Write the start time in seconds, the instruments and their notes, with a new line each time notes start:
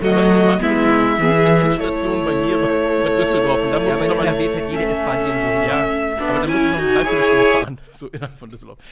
0.00 cello F#3, viola A3, violin F#4 D#5
0.59 cello G#3, viola B3, violin E4 E5
1.17 cello E3, viola E4, violin G#4
1.76 cello A3, violin A4 C#5
4.69 viola C#4, violin E5
6.19 cello B3, viola D4
6.45 cello C#4, viola E4, violin G#5
6.77 cello D#4, viola F#4
7.04 cello E4, viola G#4, violin C#5